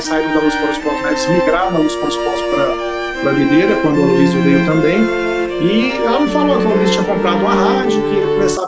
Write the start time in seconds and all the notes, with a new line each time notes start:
0.00 D#4 A#4 G5
0.40 D4
0.79 C4 C5 A5
1.58 A#3 F4 D5 A#5
2.78 G5
3.13 C4 E4 C5
3.93 F3 F4 A5
4.32 E4 G5
4.70 A3 F4 F5
5.49 A#3 D5
5.88 G4 A#4
6.25 F#3 D4 A4
6.68 C5
7.03 G3 A#4
7.45 G4
7.81 D3 A4
8.22 F#4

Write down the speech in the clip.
Saíram da Luz para os Povos, né? Eles migraram da Luz para os Povos para a Videira, quando o Aloysio veio também. E ela me falou que o Luiz tinha comprado uma rádio, que ia começar a